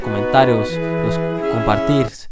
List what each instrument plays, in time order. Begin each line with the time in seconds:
0.00 cello B3, horn D#4, violin F#4, clarinet B4
0.68 cello E3, horn E4, violin G#4
1.40 cello C#4, clarinet E5